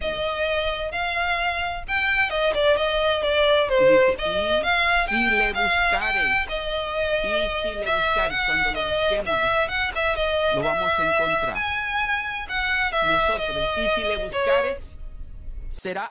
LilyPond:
\new Staff \with { instrumentName = "violin" } { \time 4/4 \tempo 4 = 130 dis''2 f''2 | g''4 dis''8 d''8 dis''4 d''4 | c''4 dis''4 f''4 g''4 | f''4 g''4 dis''2~ |
dis''4 e''4 fis''4 dis''4 | e''4 fis''8 e''8 dis''4 e''4~ | e''4 gis''2 fis''4 | e''4 dis''2 cis''4 | }